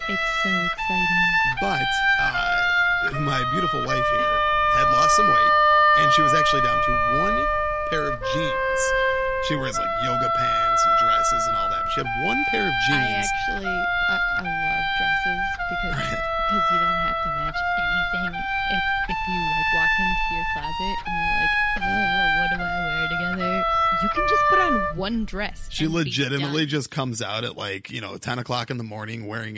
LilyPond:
\new Staff \with { instrumentName = "oboe" } { \time 4/4 \tempo 4 = 77 e''4 a''4 g''4 f''4 | dis''4 d''2.~ | d''2~ d''8 c''4.~ | c''8 e''2. g''8~ |
g''4. f''4 g''4. | f''8 e''2 f''4 g''8~ | g''8 a''2 ais''8 gis''4 | g''4 f''4 e''4 d''4 | }